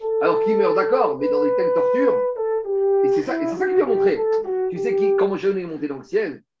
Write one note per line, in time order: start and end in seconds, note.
0.00 1.18 A4
1.18 2.36 B4
2.36 2.64 A4
2.64 3.23 G4
3.27 3.56 E4
3.56 3.85 F#4
3.85 4.14 G4
4.15 4.44 A4
4.44 4.74 F#4
4.74 5.34 G4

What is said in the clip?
Alors qu'il meurt, d'accord, mais dans des telles tortures. Et c'est ça, ça qu'il lui a montré. Tu sais, qui, quand Moshe est monté dans le ciel,